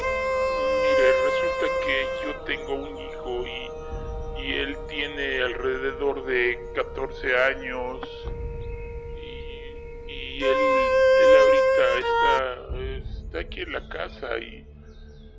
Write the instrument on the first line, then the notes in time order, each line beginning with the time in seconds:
violin
0.00 C5
2.38 A#4
10.40 C5
12.01 A#4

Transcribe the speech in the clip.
Mire, resulta que yo tengo un hijo y, y él tiene alrededor de 14 años y, y él, él ahorita está, está aquí en la casa y,